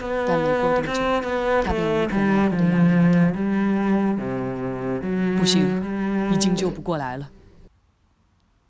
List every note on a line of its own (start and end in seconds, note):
0.00 0.83 B3
0.86 1.23 C4
1.23 1.64 B3
1.67 2.09 A3
2.11 2.50 G3
2.50 3.34 F3
3.34 4.17 G3
4.18 5.01 C3
5.01 5.81 F#3
5.81 6.64 G3